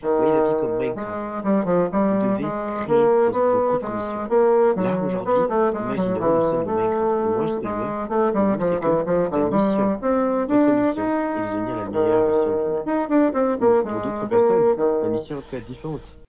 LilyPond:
\new Staff \with { instrumentName = "bassoon" } { \time 4/4 \tempo 4 = 126 dis2 gis4 g8 f8 | g4 gis4 ais4 b4 | gis4 ais4 fis4 b8 a8 | gis8 fis8 e4 a2 |
gis4 a8 g8 f8 e8 f8 d8 | g4 c'4 d'4 dis'4~ | dis'4 dis2 dis'8 d'8 | c'8 ais8 gis4 ais4 dis4 | }